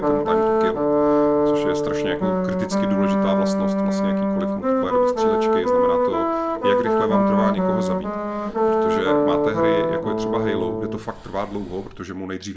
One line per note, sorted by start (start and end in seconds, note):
0.00 0.24 D3
0.24 0.73 A3
0.73 2.19 D3
2.19 2.68 F#3
2.70 4.61 G3
4.61 4.85 C4
4.88 5.13 B3
5.15 5.62 A3
5.62 6.10 B3
6.10 6.59 E4
6.61 6.83 B3
6.83 7.07 A3
7.08 7.55 G3
7.55 8.02 F#3
8.02 8.51 G#3
8.54 9.02 A3
9.03 9.52 D3
9.53 10.01 E3
10.01 10.98 A2